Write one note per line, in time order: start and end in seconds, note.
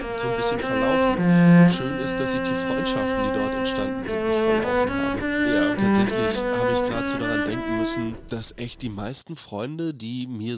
0.00 0.58 A#3
0.62 1.17 C4
1.17 1.72 F3
1.72 4.03 C4
4.07 4.63 A3
4.63 4.87 B3
4.87 5.16 C#4
5.20 5.76 D4
5.76 6.05 G3
6.09 6.34 A3
6.34 6.92 B3
6.93 7.20 C#4
7.20 7.49 D4
7.50 8.08 E4